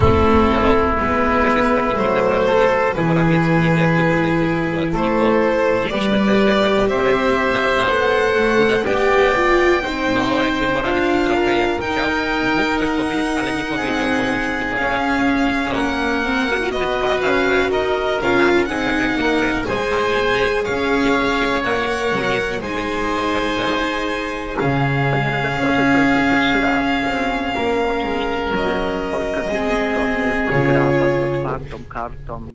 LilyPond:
<<
  \new Staff \with { instrumentName = "violin" } { \time 4/4 \tempo 4 = 61 a'4 b'4 c''4 b'4~ | b'4 c''4 d''4 e''4 | fis''4 g''2 f''4 | g''4 fis''2 f''4 |
fis''4 dis''8 f''8 dis''8 f''8 fis''4 | gis''4 f''4 fis''4 gis''4~ | gis''4 f''2.~ | f''4 dis''2 cis''4 | }
  \new Staff \with { instrumentName = "oboe" } { \time 4/4 e'2~ e'8 a'8 gis'4~ | gis'4 a'4 b'4 c''4~ | c''4 d''4 c''4. ais'8~ | ais'2 gis'2 |
ais'4 b'4 ais'4 gis'8 ais'8 | c''4 cis''2 c''4~ | c''4 gis'2. | ais'2 gis'2 | }
  \new Staff \with { instrumentName = "viola" } { \time 4/4 c'4 b4 a4 e'4~ | e'2 g'2 | a'4 g'8 f'8 dis'4 f'4 | dis'2. cis'4~ |
cis'8 c'16 fis'4.~ fis'16 f'8 dis'4 | gis'2 ais'4 dis'4~ | dis'4 cis'2.~ | cis'2 c'4 f'4 | }
  \new Staff \with { instrumentName = "double bass" } { \time 4/4 a4 gis4 fis4 e4~ | e4 a4 g4 c'4 | b8 a8 b4 c'4 d'4 | dis'2 c'4 cis'4 |
ais4 b8 cis'8 dis'8 cis'8 c'8 ais8 | gis4 cis'4 ais8 fis8 gis4~ | gis4 cis4 cis'4. c'8 | ais8 gis8 fis4 gis4 cis4 | }
>>